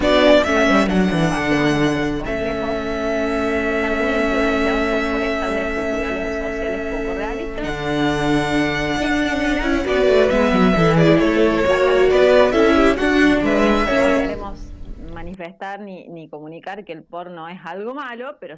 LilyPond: <<
  \new Staff \with { instrumentName = "violin" } { \time 4/4 \tempo 4 = 134 d''4 e''4 fis''2~ | fis''4 e''2.~ | e''1~ | e''1~ |
e''4 fis''2.~ | fis''2 d''4 e''4~ | e''8 d''8 cis''2 d''4 | e''4 fis''4 e''2 | }
  \new Staff \with { instrumentName = "violin" } { \time 4/4 fis'4 a'2.~ | a'1~ | a'1~ | a'1~ |
a'1~ | a'2 b'2 | a'8 gis'8 a'4 cis''4 b'4 | a'8 g'8 fis'4 b'4 cis''4 | }
  \new Staff \with { instrumentName = "viola" } { \time 4/4 d'4 cis'4 d'2~ | d'4 cis'2.~ | cis'1~ | cis'1~ |
cis'4 d'2.~ | d'4. e'8 fis'4 b4 | e'2 fis'2 | e'4 d'2 cis'4 | }
  \new Staff \with { instrumentName = "cello" } { \time 4/4 b4 a8 g8 fis8 e8 d4~ | d4 a2.~ | a1~ | a1~ |
a4 d2. | d'4. cis'8 b8 a8 gis8 fis8 | e4 a4 ais4 b4 | cis'4 d'4 gis4 ais4 | }
>>